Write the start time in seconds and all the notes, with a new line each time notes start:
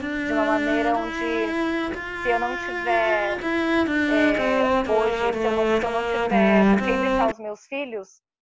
0.00 D4
0.95 E4
1.94 F4
3.41 E4
3.86 D4
4.37 C4
4.85 A#3
5.33 A3
5.82 A#3
6.30 G3
6.79 C4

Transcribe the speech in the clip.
de uma maneira onde se eu não tiver é, hoje, se eu não, se eu não tiver com quem deixar os meus filhos,